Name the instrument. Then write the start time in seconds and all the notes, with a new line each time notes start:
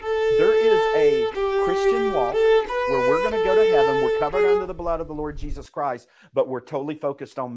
violin
0.00 A4
1.34 G4
2.32 A4
2.68 B4
3.31 A4
4.32 G#4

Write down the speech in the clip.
there is a Christian walk where we're going to go to heaven. We're covered under the blood of the Lord Jesus Christ, but we're totally focused on